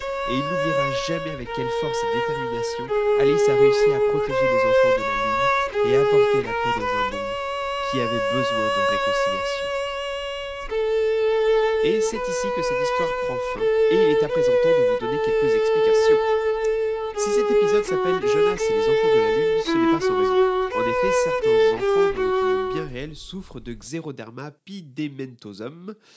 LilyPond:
\new Staff \with { instrumentName = "violin" } { \time 4/4 \tempo 4 = 84 cis''2 ais'2 | gis'2 c''4 cis''4 | gis'4 ais'8 b'8 cis''2~ | cis''2. a'4~ |
a'4 b'2 a'4 | b'4 a'2. | gis'4 fis'8 gis'8 a'4. e'8 | fis'4 b'4 a'8 g'8 fis'4 | }